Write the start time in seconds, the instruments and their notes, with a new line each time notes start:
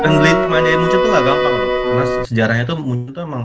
0.00 bassoon F#3, clarinet F#4, oboe A#4, flute E5
0.47 bassoon B3, oboe B4, flute D#5
1.81 bassoon B2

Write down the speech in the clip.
Dan beli pemain dari Munchen tuh nggak gampang loh, karena sejarahnya tuh Munchen tuh emang